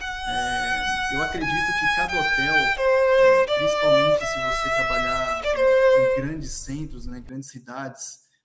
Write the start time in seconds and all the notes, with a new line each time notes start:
0.00 F#5
1.40 G#5
2.08 G5
2.77 C5
3.47 D5
4.20 E5
5.44 D5
5.55 C5